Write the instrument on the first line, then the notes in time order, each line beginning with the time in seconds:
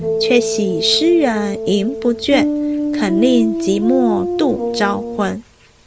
tuba
0.00 A3
2.30 D4
3.07 E4
3.80 F4
4.56 A#3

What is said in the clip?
却喜诗人吟不倦，肯令寂寞度朝昏。”